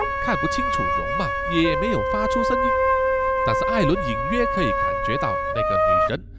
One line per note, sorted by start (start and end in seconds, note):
0.00 1.62 C#5
1.62 3.92 C5
3.93 5.54 C#5
5.54 6.08 D#5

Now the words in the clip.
看不清楚容貌，也没有发出声音。但是艾伦隐约可以感觉到那个女人